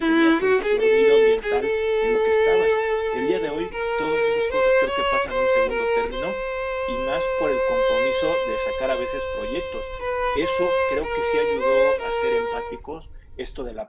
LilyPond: \new Staff \with { instrumentName = "violin" } { \time 4/4 \tempo 4 = 150 e'4 fis'8 gis'8 a'4. gis'8 | a'1~ | a'4~ a'16 ais'2 c''8.~ | c''16 cis''4 c''4 ais'4 c''8.~ |
c''1~ | c''1~ | c''4 b'4 c''4. ais'8~ | ais'4 c''4 ais'2 | }